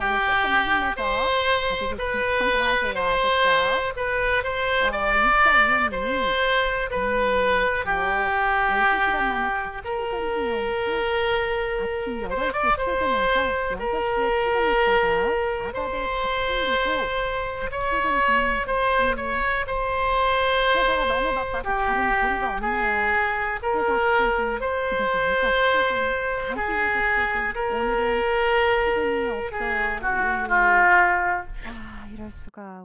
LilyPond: \new Staff \with { instrumentName = "oboe" } { \time 4/4 \tempo 4 = 61 g'4 c''4 b'4 c''4 | b'8 c''8 d''4 c''4 b'4 | g'2 ais'2~ | ais'8 c''16 d''16 c''4 ais'2 |
c''2 cis''4 c''8 cis''8 | c''2 g'4 gis'4 | ais'4 c''2 gis'4 | ais'2 gis'8 fis'8 f'4 | }